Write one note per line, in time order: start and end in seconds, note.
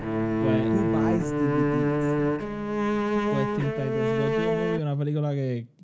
0.00 1.19 A2
1.19 2.39 D3
2.39 3.59 G#3
3.62 4.79 A3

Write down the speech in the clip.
pues, Who buys DVDs? Fo. Pues Teen Titans Go to the Movie, una película que,